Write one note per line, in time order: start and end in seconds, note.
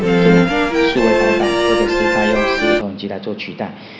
0.00 0.48 F3
0.00 0.49 C4
0.00 0.47 A4
0.06 0.74 F5
0.48 0.95 A#3
0.48 0.70 D4
0.48 0.95 A#4
0.70 0.93 E4
0.70 0.96 G5
0.96 1.41 A3
0.96 2.35 F4
0.96 1.39 C5
0.96 1.42 A5
1.39 1.87 A#3
1.39 1.85 D5
1.39 1.88 A#5
1.88 2.36 F4
1.88 2.58 C5
1.88 2.34 A5
2.34 2.59 E4
2.34 2.58 G4
2.34 2.81 G5
2.58 2.81 D4
2.58 2.81 F4
2.58 2.81 D5